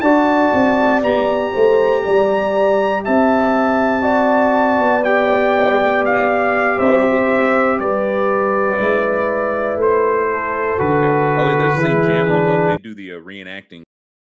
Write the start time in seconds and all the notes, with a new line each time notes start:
0.00 D4 F#4 D5 A5
0.53 C4
1.02 B3 G4 A#5
1.52 A3 C5
2.05 G3 D5
3.04 C4 E5 A5
4.01 F#4 D5
4.78 B3
5.04 G4 G5
6.05 F5
6.77 C4 C5 E5
7.79 G3 B4 D5
8.78 G#3 E4
9.76 A3 C5
10.30 A4
10.78 D3 F#4 B4
11.74 E3 G#4
11.81 E4
12.28 D4